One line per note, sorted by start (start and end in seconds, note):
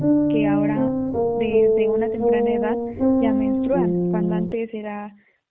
0.00 0.75 D4
0.75 1.12 C4
1.13 1.49 A#3
1.49 2.20 A3
2.20 2.95 A#3
2.99 3.72 C4
3.72 4.47 F3